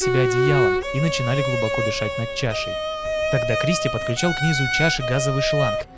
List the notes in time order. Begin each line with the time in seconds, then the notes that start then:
0.00 F#4
0.81 C#5
2.50 D#5
4.16 F#5
4.99 D#5